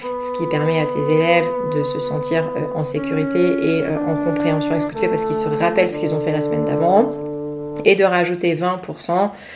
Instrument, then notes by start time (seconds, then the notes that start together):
bassoon
0.00 B3
2.94 C#4
3.93 D4
4.93 A3
5.88 D3